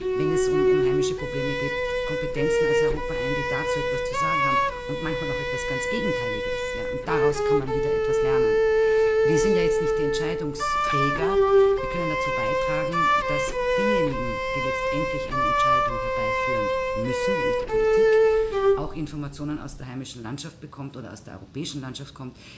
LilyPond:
\new Staff \with { instrumentName = "viola" } { \time 4/4 \tempo 4 = 102 fis'2 b'2 | ais'4 b'2 cis''4 | b'1 | a'8 gis'8 a'2.~ |
a'2 d''4 g'4 | c''2 d''8 c''8 b'4 | c''2 d''4 c''4~ | c''4 b'4 a'4. g'8 | }